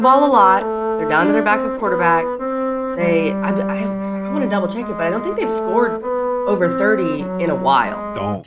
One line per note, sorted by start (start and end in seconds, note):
0.00 0.30 C4
0.32 0.58 B3
0.58 1.18 A3
1.18 1.48 D4
1.48 1.78 C4
1.83 2.38 B3
2.38 2.98 C4
2.98 4.78 G3
4.79 5.39 G#3
5.39 5.99 A3
6.01 6.60 B3
6.60 7.18 C4
7.18 7.78 F#3
7.83 8.36 G#3